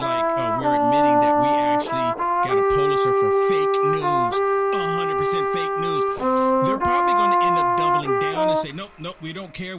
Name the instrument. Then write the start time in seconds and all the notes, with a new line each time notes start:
trombone
0.00 E4
0.61 D4
1.86 E4
2.18 F4
2.48 G4
4.01 F4
4.31 G4
6.19 C4
6.80 F4
8.04 G4
8.34 D#4